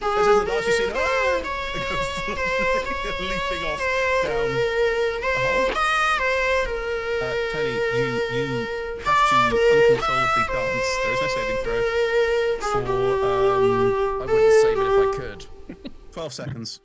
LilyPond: \new Staff \with { instrumentName = "viola" } { \time 4/4 \tempo 4 = 126 gis'4 ais'4 c''4 cis''4~ | cis''4 c''4 cis''2 | c''4 ais'2 c''4 | dis''4 c''4 ais'2~ |
ais'2. d''4 | ais'4 e''4 c''2~ | c''8 ais'2 gis'8 g'4~ | g'2 a'4 g'4 | }